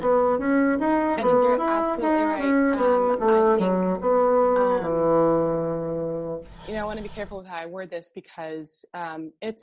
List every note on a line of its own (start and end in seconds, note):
0.00 0.38 B3
0.38 0.78 C#4
0.79 1.19 D#4
1.21 1.57 B3
1.57 1.97 E4
2.01 2.37 D#4
2.37 2.76 C#4
2.76 3.16 B3
3.19 3.58 A3
3.58 3.98 F#3
4.01 4.80 B3
4.80 6.40 E3